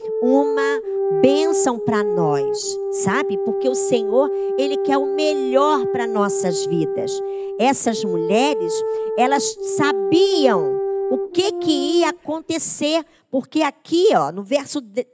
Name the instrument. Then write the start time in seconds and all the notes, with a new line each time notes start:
horn
0.00 A4
0.82 G4
1.74 G#4
2.60 G4
7.83 A4
9.56 G4
11.31 F4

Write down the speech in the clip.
uma bênção para nós, sabe? Porque o Senhor, Ele quer o melhor para nossas vidas. Essas mulheres, elas sabiam o que, que ia acontecer, porque aqui, ó, no verso